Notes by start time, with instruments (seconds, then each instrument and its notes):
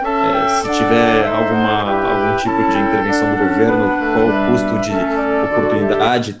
0.00 bassoon C#4, clarinet A4, oboe E5, flute A5
0.33 flute G5
0.63 bassoon D4, oboe D5, flute F#5
1.22 bassoon D#4, oboe C5, flute E5
1.52 flute F#5
1.83 bassoon E4, clarinet G4, oboe B4, flute G5
2.42 bassoon C#4, clarinet E4, oboe A4, flute A5
2.74 flute G5
3.06 bassoon D4, clarinet D4, flute F#5
3.37 bassoon C#4
3.66 bassoon B3, oboe B4
3.99 bassoon A3
4.25 bassoon G3, flute E5
4.88 bassoon A3, clarinet C#4, oboe A4
5.17 flute D5
5.48 bassoon D3, clarinet F#4
5.78 clarinet G4, flute E5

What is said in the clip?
é, se tiver alguma, algum tipo de intervenção do governo, qual o custo de oportunidade,